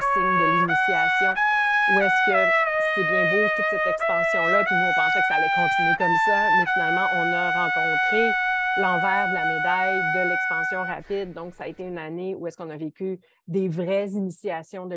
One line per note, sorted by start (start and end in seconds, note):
0.00 0.67 C#5
0.68 1.34 F#5
1.35 2.01 G#5
2.01 2.33 F#5
2.33 2.65 E5
2.65 3.98 D#5
3.99 4.66 E5
4.66 5.30 F#5
5.30 5.97 G5
5.99 6.65 A5
6.65 10.98 F#5